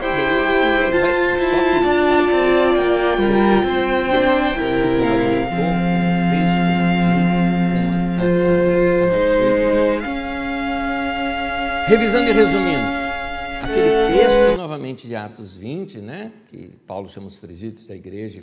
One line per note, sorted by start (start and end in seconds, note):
0.00 0.91 E4
0.00 0.92 G4
0.00 1.82 C5
0.00 0.92 G5
0.92 1.38 F4
0.92 4.10 F4
0.92 2.74 A5
1.38 1.83 E4
1.83 2.30 D4
1.83 3.19 D5
2.31 2.75 C4
2.74 3.17 A#3
2.74 5.01 G5
3.17 3.63 G3
3.17 3.64 A#4
3.63 4.54 C4
3.63 4.58 C5
4.10 4.55 D4
4.55 5.50 C3
4.55 5.45 E4
4.55 5.47 A#4
5.02 8.19 F5
5.47 9.13 F3
5.47 8.20 C4
5.47 13.66 G#4
8.19 9.10 F4
8.19 10.00 C5
9.11 10.04 G#3
9.11 10.02 D#4
10.00 14.56 C#4
10.00 13.66 C#4
10.00 13.63 F5
13.64 14.11 A3
13.64 14.12 A4
13.64 14.55 F#5
14.12 14.56 G#3
14.12 14.56 B4